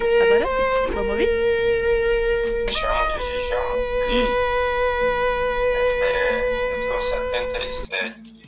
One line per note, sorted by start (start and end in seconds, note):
0.00 0.43 A#4
0.43 0.89 C5
0.92 2.74 A#4
2.74 3.17 D#5
3.17 7.83 B4